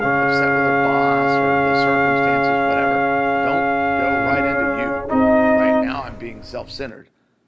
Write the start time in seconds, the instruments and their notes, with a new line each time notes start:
0.00 tuba C#3, trombone C#4, horn G#4, trumpet F5
4.31 tuba C#4
5.08 tuba C4, trombone D#4, trumpet D#5